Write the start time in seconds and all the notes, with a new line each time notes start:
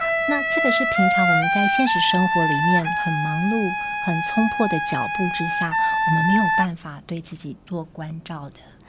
0.00 E5
0.94 F5
1.42 G5
1.85 A5
2.84 G#5
5.70 A5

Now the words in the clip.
那这个是平常我们在现实生活里面很忙碌、很冲破的脚步之下，我们没有办法对自己做关照的。